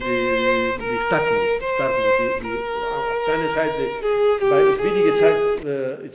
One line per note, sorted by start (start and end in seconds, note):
0.00 0.78 C5
0.79 1.59 A#4
1.60 2.40 C5
2.43 4.01 A#4
4.01 4.40 G#4
4.40 4.78 G4
4.78 5.58 G#4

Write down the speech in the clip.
die, die, die Starkmut, Starkmut, die, die auf der einen Seite bei schwierigen, äh,